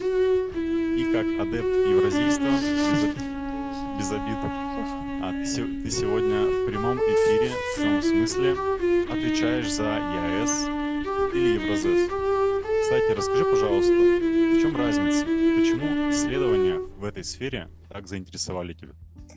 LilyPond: \new Staff \with { instrumentName = "viola" } { \time 4/4 \tempo 4 = 114 fis'4 e'2 fis'4 | d'8 cis'8 d'4 cis'2~ | cis'2.~ cis'16 fis'8.~ | fis'8. g'8 a'4 b'8 d'8 e'8 fis'16~ |
fis'16 g'8 f'8 dis'4 d'4.~ d'16~ | d'4 g'8 f'8 dis'8 f'8 g'4 | a'4 g'4 f'4 e'4 | d'4 e'4 d'4 fis'4 | }